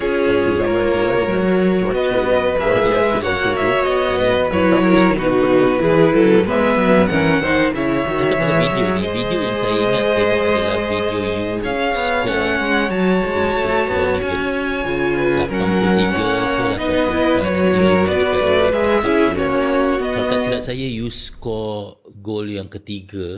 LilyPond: <<
  \new Staff \with { instrumentName = "violin" } { \time 4/4 \tempo 4 = 93 cis''2. dis''4 | e''4 fis''8 e''8 dis''4 cis''4 | b'2 e''4 fis''4 | e''2 dis''2~ |
dis''2 f''4 fis''4 | a''2 gis''2 | fis''2 dis''4 cis''4 | d''4 e''4 cis''4 dis''4 | }
  \new Staff \with { instrumentName = "violin" } { \time 4/4 gis'4 ais'2 b'4~ | b'4 cis''4. b'4 ais'8 | fis'4 gis'8 a'8 b'4 ais'8 c''8 | cis''2 c''2~ |
c''2 cis''2~ | cis''2.~ cis''8 b'8 | ais'4 cis''4 b'4. ais'8 | b'4. gis'8 fis'2 | }
  \new Staff \with { instrumentName = "viola" } { \time 4/4 f'2 fis'2 | gis'4 fis'2 e'4 | dis'4 e'4 b4 cis'8 dis'8 | e'8 fis'8 gis'2.~ |
gis'2. cis'4 | fis'2. f'4 | cis'2 dis'8 e'8 fis'4~ | fis'4 gis'8 e'8 cis'4 b4 | }
  \new Staff \with { instrumentName = "cello" } { \time 4/4 cis'4 ais4 fis4 b4 | ais8 gis8 ais4 b4 fis4 | b,4 e8 fis8 gis8 fis8 e8 dis8 | cis8 dis8 e8 fis8 gis2~ |
gis2 cis'8 b8 a8 gis8 | fis8 gis8 a8 b8 cis'4 cis4 | fis4 ais4 b4 fis4 | b8 a8 gis8 cis'8 ais4 b4 | }
>>